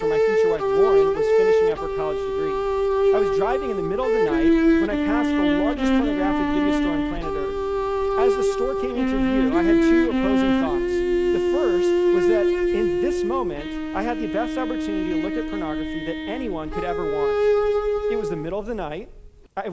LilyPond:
\new Staff \with { instrumentName = "viola" } { \time 4/4 \tempo 4 = 104 a'4 g'4 a'4 g'4~ | g'2. a'8 e'8~ | e'8 d'4. c'8 d'4.~ | d'8 g'2. c'8~ |
c'8 e'4 c'4 f'4.~ | f'2.~ f'8 dis'8~ | dis'1~ | dis'4 gis'2. | }